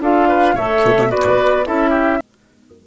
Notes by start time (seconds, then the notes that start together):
0.00 D4 F4 A4 F5
0.28 B4
0.54 A3 A4 C#5 E5
1.08 F#4 B4 D5
1.14 B3
1.65 C#4 E4 A4 E5
1.89 G4